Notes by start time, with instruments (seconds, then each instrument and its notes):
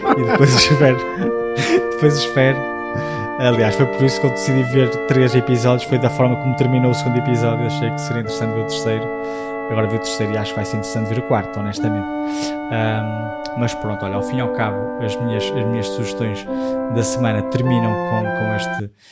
0.00 tuba A3, trombone C4, horn F4, trumpet C5
1.16 tuba A#3, trombone A#3, trumpet D5
2.34 trombone D4
3.50 tuba G3, horn A#4, trumpet E5
4.67 tuba A3, trombone C#4, horn A4
5.29 trumpet F5
5.86 tuba D3, trombone D4
8.21 tuba A3, trombone C#4, trumpet E5
11.73 tuba D4, trombone D4, trumpet F#5
12.93 tuba C#4
14.12 tuba B3, horn B4, trumpet G5
15.29 tuba G3
16.45 tuba C4, trombone E4, horn C5
17.64 tuba F3, trombone F4, trumpet A5
18.23 trombone E4, trumpet G5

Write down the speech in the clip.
e depois espero depois espero. Aliás foi por isso que eu decidi ver três episódios foi da forma como terminou o segundo episódio achei que seria interessante ver o terceiro. Agora vi o terceiro e acho que vai ser interessante ver o quarto honestamente. Ahm, mas pronto, olha, ao fim e ao cabo, as minhas, as minhas sugestões da semana terminam com, com este,